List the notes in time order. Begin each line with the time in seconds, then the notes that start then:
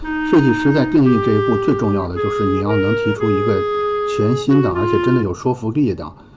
0.02 D#4
1.02 G4
2.13 G#4
2.65 A#4
3.17 G#4
4.47 F#4
4.72 F4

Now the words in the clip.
设计师在定义这一步最重要的就是你要能提出一个全新的，而且真的有说服力的，